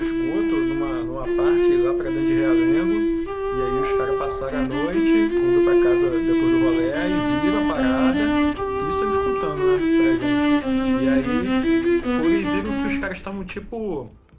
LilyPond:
\new Staff \with { instrumentName = "viola" } { \time 4/4 \tempo 4 = 147 e'2. f'4~ | f'4 e'2. | g'2. c'8 d'8 | e'4 f'2 e'4~ |
e'4 d'2 c'4 | d'4 g'2~ g'8 fis'8 | e'4 d'4 c'4. b8 | c'8 e'8 f'8 b8 e'8 d'8 cis'4 | }